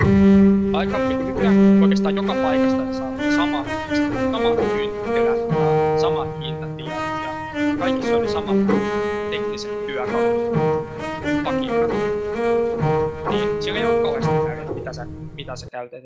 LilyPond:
\new Staff \with { instrumentName = "double bass" } { \time 4/4 \tempo 4 = 131 g2 c'4 g4~ | g4 c'2 d'4 | dis'8 d'8 c'8 ais8 gis4 ais4 | dis2. dis'4~ |
dis'8 d'8 c'8 ais8 gis8 g8 gis4~ | gis2 ais4 dis4 | dis'8 d'8 c'8 ais8 gis4 ais4 | dis4 gis4 ais4 dis4 | }